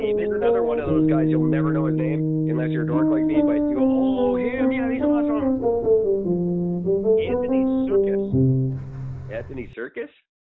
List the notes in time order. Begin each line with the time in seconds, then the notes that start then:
0.00 G#3
0.41 A#3
0.86 D#3
2.91 D#4
3.33 D4
3.75 C4
4.15 B3
4.57 C4
5.00 D4
5.39 C4
5.62 A#3
5.83 A3
6.03 G3
6.24 F3
6.84 G3
7.03 A3
7.27 B3
7.47 C4
7.89 G3
8.32 C3